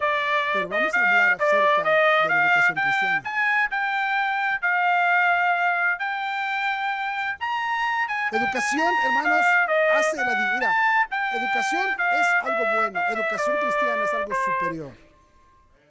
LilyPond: \new Staff \with { instrumentName = "trumpet" } { \time 4/4 \tempo 4 = 130 d''4. dis''8 f''4 d''4 | dis''4 f''4 g''4 gis''4 | g''2 f''2~ | f''4 g''2. |
ais''4. gis''8 g''8 gis''8 ais''4 | f''4 dis''4 fis''4 a''4 | g''2 f''4 e''4 | f''8 e''8 d''2 c''4 | }